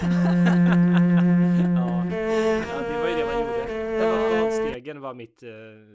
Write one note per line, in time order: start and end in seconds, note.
0.00 2.10 F3
2.10 2.63 A3
2.63 3.68 A#3
3.68 4.73 A3